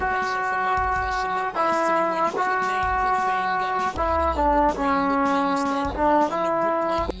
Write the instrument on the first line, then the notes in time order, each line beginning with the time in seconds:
trombone
0.00 F#4
1.54 E4
2.36 F#4
3.96 E4
4.35 D4
4.75 C#4
5.95 D4
6.29 E4